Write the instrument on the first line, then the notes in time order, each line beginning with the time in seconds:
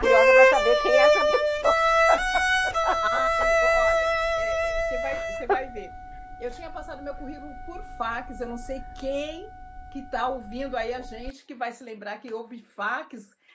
violin
0.03 C5
0.53 D5
1.64 E5
2.18 F#5
2.73 E5
5.45 F#5